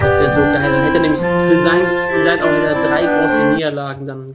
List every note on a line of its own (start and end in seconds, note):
0.00 0.58 B3
0.00 0.30 G4
0.00 0.60 D5
0.00 1.19 G5
0.32 0.59 D4
0.59 1.19 C4
0.59 1.19 E4
0.59 2.40 C5
1.19 1.79 F3
1.19 2.09 F4
1.19 3.00 A5
1.80 2.09 F4
2.09 2.39 E4
2.09 2.38 G4
2.38 2.69 D4
2.38 2.68 F4
2.38 3.28 D5
2.69 3.00 C4
2.69 3.01 E4
3.00 3.30 B3
3.00 3.59 D4
3.00 3.59 G5
3.28 3.59 A3
3.28 3.58 C5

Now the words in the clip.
Das wäre so geil. Dann hätte er nämlich, für sein, in seinen Augen hätte er drei große Niederlagen dann